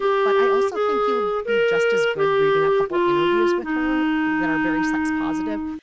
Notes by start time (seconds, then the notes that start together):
0.00 G4
0.72 G#4
1.45 A#4
2.16 G4
2.89 F4
3.61 D#4